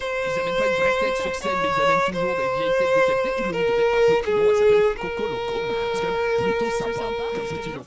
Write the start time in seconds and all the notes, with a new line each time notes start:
0.00 C5
1.41 C#5
2.13 C5
3.52 A#4
4.25 G#4
4.96 A#4